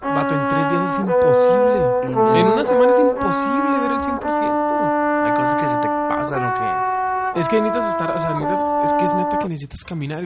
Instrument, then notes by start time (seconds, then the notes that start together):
trombone
0.02 C#4
1.06 B3
2.11 A3
2.66 B3
3.16 C#4
4.22 D4
6.34 F#4
7.34 E4
8.42 D4